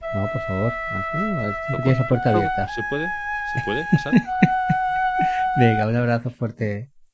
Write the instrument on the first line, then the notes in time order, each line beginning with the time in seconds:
flute
0.01 E5
2.12 F#5
2.66 G#5
4.24 F#5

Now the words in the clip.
No, por favor. Ah, tienes la puerta abierta. ¿Se puede? ¿Se puede pasar? Venga, un abrazo fuerte.